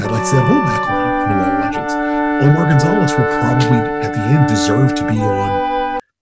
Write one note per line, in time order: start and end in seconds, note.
0.00 0.87 F#3
0.00 0.85 F#4
0.00 1.72 D5
0.00 0.86 A5
0.85 1.25 B3
0.85 5.99 D4
0.85 1.72 G5
1.25 1.68 C#4
1.72 2.55 D4
1.72 5.14 A4
1.72 5.15 F#5
2.55 4.27 D3
4.30 5.16 D4
5.14 6.00 B3
5.14 6.00 B4
5.14 6.00 G5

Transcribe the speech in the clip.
I'd like to see that whole backline on the Wall of Legends. Omar Gonzalez will probably at the end deserve to be on